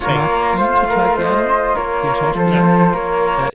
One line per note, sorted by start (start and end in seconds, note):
0.00 0.57 A#3
0.00 3.50 F4
0.00 0.57 A#4
0.00 0.58 C#5
0.57 1.75 A3
0.57 0.87 C5
0.57 1.18 F5
0.88 1.16 A#4
1.16 1.74 C5
1.16 1.75 D#5
1.74 2.35 A#3
1.74 2.33 A#4
1.74 2.34 C#5
2.35 2.93 F3
2.35 2.93 A4
2.35 2.95 C5
2.93 3.50 A#3
2.93 3.50 A#4
2.93 3.50 C#5